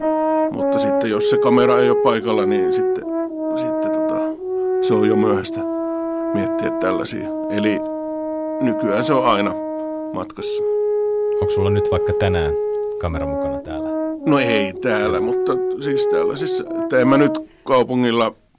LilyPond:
\new Staff \with { instrumentName = "horn" } { \time 4/4 \tempo 4 = 110 dis'4 cis'4 gis'2 | fis'4. e'8 dis'2 | fis'2 e'2~ | e'4 dis'2.~ |
dis'2. gis'4~ | gis'1 | cis'4 dis'4 cis'4 fis'4~ | fis'4 gis'4 fis'8 e'8 dis'4 | }